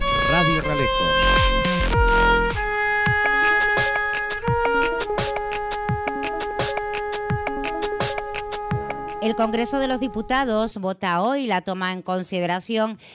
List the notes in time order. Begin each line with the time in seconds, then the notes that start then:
0.00 C#5
0.63 C5
1.90 A#4
2.54 G#4
4.42 A#4
5.05 G#4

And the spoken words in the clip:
Radio Realejos. El Congreso de los Diputados vota hoy la toma en consideración